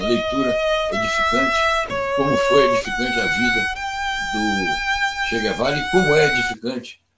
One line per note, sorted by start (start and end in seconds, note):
0.00 0.92 D#5
0.92 1.86 E5
1.89 2.83 C#5
2.84 3.75 F#5
3.75 5.62 G5
5.64 6.54 F#5